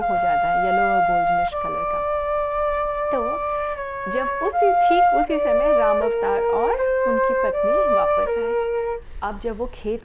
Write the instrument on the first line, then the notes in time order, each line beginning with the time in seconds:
flute
0.00 F5
1.51 D5
3.76 C#5
4.52 F5
5.28 D5
6.01 A#4
6.77 C5
7.52 D5
8.26 A#4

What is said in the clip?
हो जाता है येलो और गोल्डनिश कलर का। तो जब उसी, ठीक उसी समय राम अवतार और उनकी पत्नी वापस आए। अब जब वो खेत